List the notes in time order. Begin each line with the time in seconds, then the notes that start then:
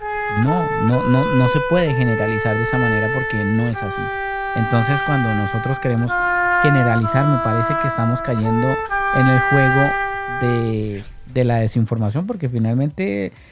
0.00 G#4
0.46 A4
0.91 B4
1.85 A4
3.73 G4
6.07 F4
7.01 E4
8.43 A4
8.89 G4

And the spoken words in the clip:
No, no, no, no se puede generalizar de esa manera porque no es así. Entonces, cuando nosotros queremos generalizar, me parece que estamos cayendo en el juego de, la desinformación, porque finalmente